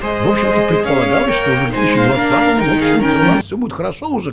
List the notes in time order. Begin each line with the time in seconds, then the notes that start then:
0.00 G#3 G#4 C5 D#5
0.84 C#4 C#5 F5
1.28 A#3 A#4 G5
1.68 D#4 C5
1.75 G#3 G#5
1.96 F5
2.11 A#3 D4 A#4
2.56 D#3 D#4 G5
2.79 G#4 F5
2.98 C#4 A#4 G5
3.21 F3
3.35 G3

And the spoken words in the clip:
в общем-то, предполагалось, что уже к 2020-му, в общем-то, у нас все будет хорошо уже